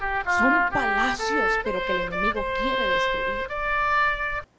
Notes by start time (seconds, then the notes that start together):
0.00 G4
0.25 F4
0.70 G4
1.18 A4
1.64 C5
2.11 D5
2.34 C5
3.48 D5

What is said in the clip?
Son palacios, pero que el enemigo quiere destruir.